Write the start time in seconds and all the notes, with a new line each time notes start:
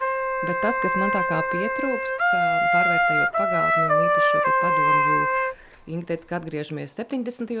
0.00 C5
2.19 F5
3.33 E5
3.88 D5
4.43 C5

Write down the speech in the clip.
Bet tas, kas man tā kā pietrūkst, kā pārvērtējot pagātni un īpaši šo padomju, Inga teica, ka atgriežamies 70.